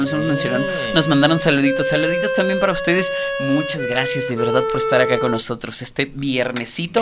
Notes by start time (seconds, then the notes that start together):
0.04 C#5
1.62 C5
2.70 C#5
3.77 B4
4.35 A4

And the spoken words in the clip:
los hemos mencionado. Mm. Nos mandaron saluditos. Saluditos también para ustedes. Muchas gracias de verdad por estar acá con nosotros este viernesito.